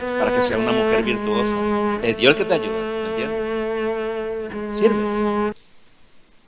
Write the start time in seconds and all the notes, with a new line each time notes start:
0.00 B3
0.53 A3
1.03 G#3
2.00 A3
4.52 G#3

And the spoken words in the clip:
Para que sea una mujer virtuosa. Es Dios el que te ayuda, ¿me entiende? Sirves.